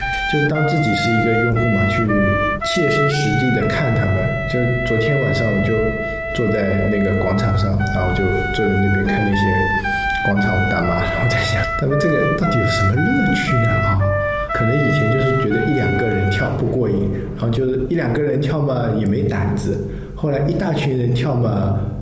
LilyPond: \new Staff \with { instrumentName = "trumpet" } { \time 4/4 \tempo 4 = 116 g''4 f''2 e''4 | d''4 e''4 fis''4 e''4~ | e''1~ | e''2. fis''4~ |
fis''4. g''8 a''4 g''4 | fis''4 e''2 d''4 | e''4 fis''4 e''4 d''4 | e''2 fis''2 | }